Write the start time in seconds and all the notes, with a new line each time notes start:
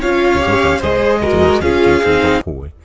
0.00 C#4 F4 C#5 F5
0.40 G4
0.78 G#3 G#4 C5 D#5
1.22 F#4 A#4
1.61 C#4 F4 G#4 F5
2.03 C4 D#4